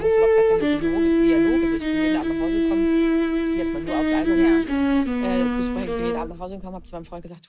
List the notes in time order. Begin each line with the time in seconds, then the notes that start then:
0.00 A4
0.60 D4
0.81 E4
1.80 D#4
2.22 E4
3.87 D#4
4.24 E4
4.68 C#4
5.06 B3
5.86 A#3